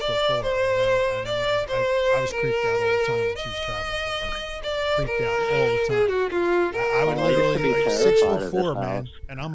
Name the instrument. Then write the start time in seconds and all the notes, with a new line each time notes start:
violin
0.00 D5
0.42 C5
1.25 D5
1.68 C5
2.30 A#4
3.35 D#5
4.63 D5
5.06 A#4
5.89 G#4
6.08 F#4
6.31 F4
6.72 A#4
7.17 C5
7.56 A#4
7.97 A4